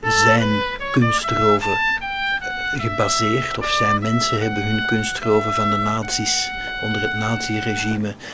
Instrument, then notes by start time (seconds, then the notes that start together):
oboe
0.02 A4
0.39 B4
0.79 C#5
1.01 D5
1.22 E5
1.60 A5
2.00 G5
2.40 F#5
2.78 E5
3.60 D5
4.01 E5
4.40 F#5
5.20 E5
6.01 F#5